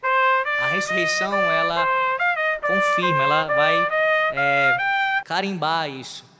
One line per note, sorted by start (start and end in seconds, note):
0.02 0.44 C5
0.44 0.86 D5
0.86 1.29 D#5
1.31 1.74 D5
1.76 2.18 C5
2.18 2.36 F5
2.36 2.58 D#5
2.62 3.02 D5
3.02 3.45 C5
3.48 3.90 D5
3.90 4.33 D#5
4.36 4.78 F5
4.78 5.22 G5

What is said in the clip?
A ressurreição, ela confirma, ela vai é, carimbar isso.